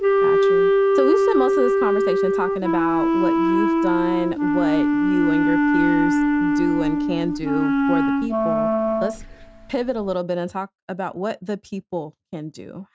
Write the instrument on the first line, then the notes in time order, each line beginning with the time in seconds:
clarinet
0.00 G4
2.61 E4
4.34 D4
7.41 C#4
8.28 A3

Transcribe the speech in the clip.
Got you. So we've spent most of this conversation talking about what you've done what you and your peers do and can do for the people. Let's pivot a little bit and talk about what the people can do.